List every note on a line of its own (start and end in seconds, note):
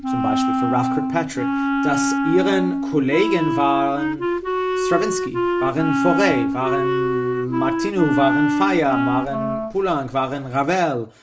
0.00 1.32 C4
1.32 3.08 C#4
3.08 3.93 E4
3.93 4.15 D#4
4.18 4.40 F4
4.42 5.30 F#4
5.31 5.73 F4
5.73 6.60 C#4
6.60 7.48 F#4
7.48 7.92 E4
7.94 8.83 D4
8.83 9.27 C#4
9.28 9.72 A3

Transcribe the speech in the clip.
zum Beispiel, für Ralph Kirkpatrick, dass ihren Kollegen waren Stravinsky, waren Fauré, waren Martinu, waren Faya, waren Poulenc, waren Ravel.